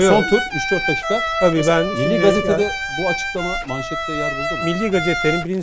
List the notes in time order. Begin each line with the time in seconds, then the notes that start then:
0.00 F#5
0.50 G5
1.02 E5
1.55 D5
2.58 G5
3.37 F5
3.68 E5
4.91 F5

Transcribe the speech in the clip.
Yo, yo. son tur 3-4 dakika. Tabii Mesela ben Milli şimdi- Gazete'de ya- bu açıklama manşette yer buldu mu? Milli Gazete'nin birinci